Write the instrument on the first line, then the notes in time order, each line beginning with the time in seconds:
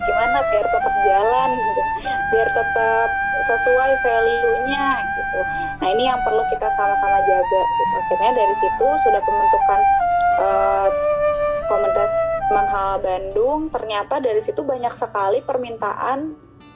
flute
0.00 F5
0.39 E5
0.61 F5
0.80 G5
1.20 A5
2.03 G5
5.78 F#5
6.62 G5
7.41 A#5
7.98 A5
8.79 G5
9.20 A5
9.59 G5
9.99 F5
10.39 E5
10.81 D5
11.61 E5
12.39 G5